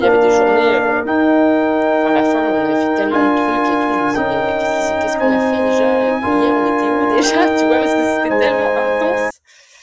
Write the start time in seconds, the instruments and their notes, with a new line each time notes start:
0.00 tuba A#3, trombone D4, horn A#4, trumpet F5
1.04 tuba D#4, trombone D#4, trumpet G5
3.10 tuba D4, trombone F4, trumpet G#5
4.14 tuba C#4, trombone D#4, trumpet G5
5.18 tuba C4, horn C5, trumpet G#5
6.22 tuba D4, trombone F4, horn A#4
7.22 trombone D#4, tuba D#4, trumpet G5
8.28 tuba G#3, horn C5, trumpet G#5